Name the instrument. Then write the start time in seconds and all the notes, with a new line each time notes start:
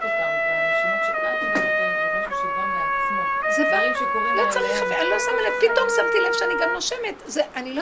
trumpet
0.00 E5
1.13 D#5
2.30 C#5
3.42 D#5
3.95 C#5
4.54 B4
5.67 A#4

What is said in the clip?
אותם, והנשימות שאת מדברת עליהן זה משהו שבא מעצמו. זה בא, דברים שקורים לא צריך. אני לא שמה לב, פתאום שמתי לב שאני גם נושמת. זה, אני לא